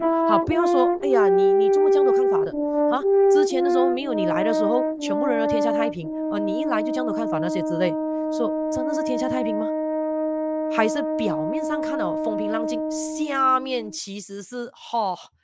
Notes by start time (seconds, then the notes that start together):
0.00 E4
0.50 F4
1.00 G4
2.51 D4
3.00 G4
3.49 F4
3.99 D#4
4.97 D4
6.01 D#4